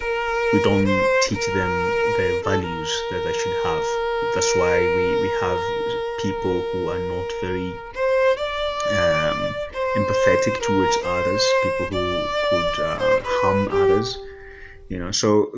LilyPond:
\new Staff \with { instrumentName = "violin" } { \time 4/4 \tempo 4 = 136 ais'2 c''4 ais'4~ | ais'4. a'8 ais'2~ | ais'1~ | ais'1~ |
ais'2 c''4 d''4~ | d''2 c''2 | ais'4 c''2 d''4~ | d''4. c''8 b'4 g'4 | }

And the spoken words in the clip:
we don't teach them the values that they should have. That's why we, we have people who are not very um, empathetic towards others, people who could uh, harm others. You know, so